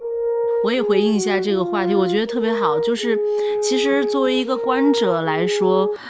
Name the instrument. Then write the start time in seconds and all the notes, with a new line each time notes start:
horn
0.00 A#4
0.75 G#4
1.12 F#4
1.46 F4
2.25 A#4
2.97 G#4
4.45 A#4
5.22 G#4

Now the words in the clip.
我也回应一下这个话题，我觉得特别好。就是其实作为一个观者来说，